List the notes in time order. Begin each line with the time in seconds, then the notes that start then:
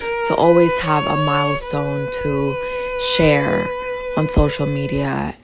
0.00 A#4
0.42 B4
0.82 C#5
1.60 B4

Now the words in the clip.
to always have a milestone to share on social media,